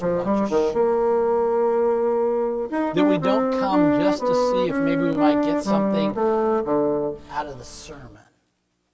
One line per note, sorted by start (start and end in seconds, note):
0.00 0.24 F3
0.24 0.49 G3
0.49 0.73 D#3
0.73 2.69 A#3
2.70 2.95 D#4
2.95 3.20 D4
3.20 3.70 C4
3.70 4.18 D4
4.18 4.67 B3
4.67 5.14 C#4
5.14 5.64 D4
5.64 6.14 G3
6.14 6.63 A3
6.64 7.14 D3